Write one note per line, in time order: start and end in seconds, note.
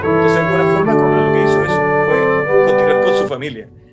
0.00 0.85 E3
0.00 0.84 E4
0.00 0.41 A4
0.00 0.84 C#5
0.45 0.86 G4
0.84 1.66 D3
0.84 1.66 A3
0.84 1.24 F#4
0.84 3.29 D5
1.24 1.66 G4
1.66 2.48 F#3
1.66 2.07 D4
1.66 2.48 A4
2.08 2.44 C4
2.44 3.29 G3
2.44 3.26 B3
2.44 3.29 G4